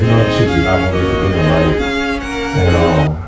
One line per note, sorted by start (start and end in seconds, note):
0.00 0.43 C4
0.00 0.46 D#4
0.00 0.88 G#4
0.00 0.47 D#5
0.43 1.31 C#4
0.43 0.90 C#4
0.43 0.91 F5
0.90 1.34 A#3
0.90 1.32 F#4
0.90 1.78 D#5
1.32 1.76 C4
1.32 1.75 D#4
1.32 2.20 G#4
1.75 2.63 C#4
1.75 2.21 C#4
1.75 2.20 F5
2.20 2.64 A#3
2.20 2.63 A#4
2.20 3.07 F#5
2.63 3.07 C4
2.63 3.07 D#4
2.63 2.96 G#4
2.97 3.07 D#5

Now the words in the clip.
You know them shits is not gonna get forgiven, right? At all.